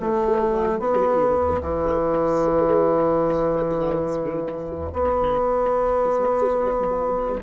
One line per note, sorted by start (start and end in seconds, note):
0.00 0.79 A3
0.79 1.61 B3
1.61 4.90 E3
4.93 7.39 B3